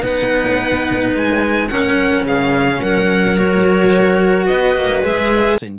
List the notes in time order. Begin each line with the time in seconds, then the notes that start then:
0.00 B3 D#4 B4 F#5
1.14 G#3 G#5
1.68 C#4 A#4 F#5
2.22 C#3 G#4 F5
2.80 F#3 A#4 F#5
3.36 F#4 C#5
4.46 B3 B4 D#5
4.75 A#3
5.02 G#3 G#4 E5